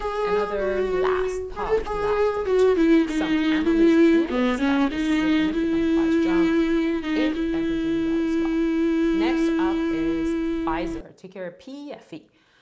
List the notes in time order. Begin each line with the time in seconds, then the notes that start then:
0.00 G#4
0.59 F#4
1.55 G#4
1.66 A4
1.85 G#4
2.45 F#4
2.76 E4
3.09 D#4
3.64 E4
4.30 B3
4.58 C#4
4.91 D#4
5.52 E4
7.02 D#4
7.34 E4